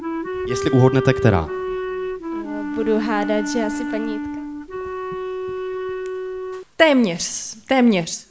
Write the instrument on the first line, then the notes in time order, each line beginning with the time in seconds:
clarinet
0.00 E4
0.23 F#4
0.47 G4
1.44 F#4
2.19 E4
2.43 D4
4.68 F#4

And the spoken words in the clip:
Jestli uhodnete, která? Budu hádat, že asi paní Jitka. Téměř, téměř.